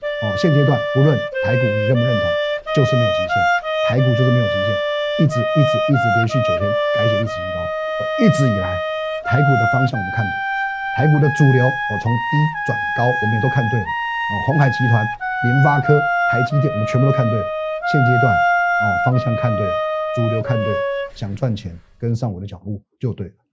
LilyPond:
\new Staff \with { instrumentName = "clarinet" } { \time 4/4 \tempo 4 = 91 d''2 c''4 d''4 | dis''4 f''8 dis''8 d''2 | dis''4 f''8 dis''8 d''4 dis''4~ | dis''2 f''4 g''4~ |
g''4 gis''4~ gis''16 ais''8. gis''4~ | gis''4 ais''4 gis''4 fis''4 | f''4 dis''2 f''4~ | f''4 dis''2 cis''4 | }